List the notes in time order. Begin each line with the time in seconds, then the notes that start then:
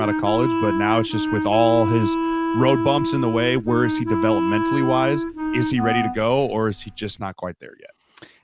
0.00 D#4
0.22 E4
1.07 D#4
1.49 E4
3.63 D#4
4.03 E4
5.33 D#4
5.73 B3